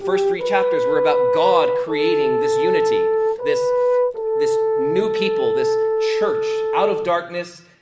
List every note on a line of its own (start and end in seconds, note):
0.00 0.38 G4
0.39 1.88 B4
1.88 3.38 A4
3.38 4.13 B4
4.14 7.12 A4